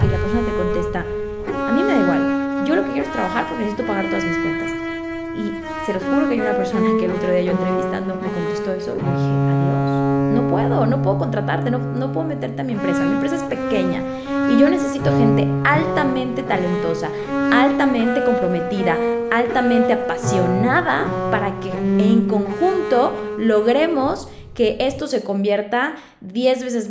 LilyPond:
\new Staff \with { instrumentName = "double bass" } { \time 4/4 \tempo 4 = 80 gis2 cis'2 | dis'4 e'2~ e'8 dis'8 | cis'8 b8 a8 gis8 fis4 gis4 | cis1~ |
cis4 cis'4 c'4 cis'4 | cis4 fis4 gis4 cis'4 | b4 ais4 b4 b,4 | fis4 g4 gis2 | }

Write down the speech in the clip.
Y la persona te contesta, a mí me da igual. Yo lo que quiero es trabajar porque necesito pagar todas mis cuentas. Y se los juro que hay una persona que el otro día yo entrevistando me contestó eso. Yo dije, adiós. No puedo, no puedo contratarte, no, no, puedo meterte a mi empresa. Mi empresa es pequeña y yo necesito gente altamente talentosa, altamente comprometida, altamente apasionada para que en conjunto logremos que esto se convierta 10 veces